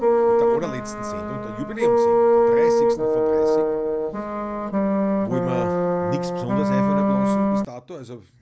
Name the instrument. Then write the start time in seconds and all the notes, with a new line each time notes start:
bassoon
0.00 A#3
0.61 G#3
1.78 A#3
2.96 D#3
4.12 G#3
4.71 G3
5.28 F3
6.47 G3